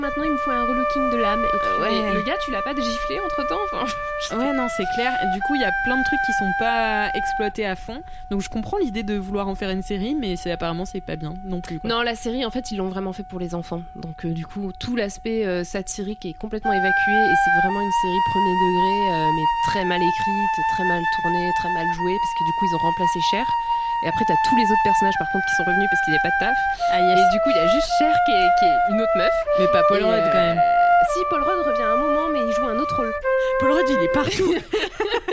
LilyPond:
\new Staff \with { instrumentName = "flute" } { \time 4/4 \tempo 4 = 56 d''1 | e''8 fis''8 g''2 fis''4~ | fis''1~ | fis''2.~ fis''8 g''8~ |
g''8 ais''2 a''4.~ | a''8 ais''2 a''4 g''8~ | g''4 f''8 e''8 f''4 e''8 d''8 | e''8 f''8 d''2 c''4 | }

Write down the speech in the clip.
maintenant il me faut un relooking de l'âme. Et tu Euh, ouais. le gars tu l'as pas giflé entre temps. Enfin, Ouais, non, c'est clair. Du coup, il y a plein de trucs qui sont pas exploités à fond. Donc, je comprends l'idée de vouloir en faire une série, mais c'est apparemment c'est pas bien non plus. Quoi. Non, la série, en fait, ils l'ont vraiment fait pour les enfants. Donc, euh, du coup, tout l'aspect euh, satirique est complètement évacué et c'est vraiment une série premier degré, euh, mais très mal écrite, très mal tournée, très mal jouée, parce que du coup, ils ont remplacé Cher. Et après, t'as tous les autres personnages, par contre, qui sont revenus parce qu'ils n'avaient pas de taf. Ah yes. Et du coup, il y a juste Cher qui est, qui est une autre meuf. Mais pas Paul Et, Rudd euh, quand même. Si, Paul Rudd revient à un moment, mais il joue un autre rôle. Paul Rudd, il est partout.